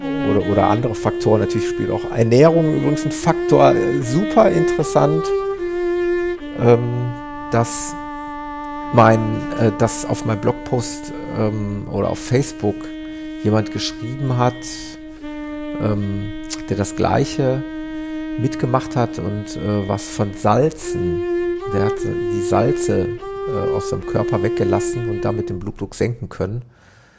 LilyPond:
\new Staff \with { instrumentName = "viola" } { \time 4/4 \tempo 4 = 75 cis'8 dis'8 f'2 dis'4 | f'4 dis'8 f'8 g'4 f'4 | d'1~ | d'2. dis'4~ |
dis'2. d'4 | dis'1~ | dis'2 f'4 g'8 f'8~ | f'4 g'4 f'2 | }